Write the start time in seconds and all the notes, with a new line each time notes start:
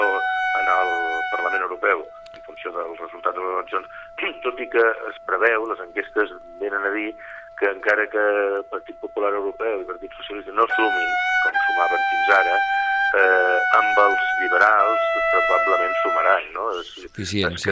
0.00 F#5
1.64 E5
10.69 F#5
11.53 G5
13.17 F#5
14.78 E5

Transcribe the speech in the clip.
en el Parlament Europeu en funció dels resultats de les eleccions, tot i que es preveu, les enquestes venen a dir que encara que el Partit Popular Europeu i el Partit Socialista no sumin, com sumaven fins ara, eh, amb els liberals probablement sumaran, no? Es, Suficient, es sí.